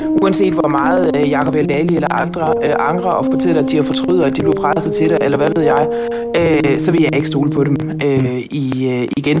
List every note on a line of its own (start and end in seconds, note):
0.00 0.80 D#4
0.82 1.59 C4
1.59 2.39 F3
2.44 3.20 A#3
3.20 4.40 C4
4.40 4.80 G3
4.80 5.60 G#3
5.60 6.40 A#3
6.40 8.00 D#3